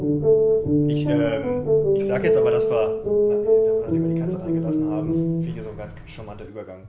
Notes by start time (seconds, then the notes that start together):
0.00 D3
0.22 A3
0.65 D3
1.05 D4
1.24 C#4
1.43 B3
1.65 A3
1.83 G3
2.22 A3
3.04 G#3
3.44 A3
3.87 E3
4.25 F#3
4.44 E3
4.65 D#3
5.05 E3